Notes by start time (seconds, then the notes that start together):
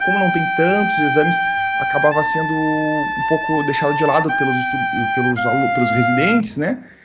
0.00 G5
2.11 A5
4.28 G5
5.36 F5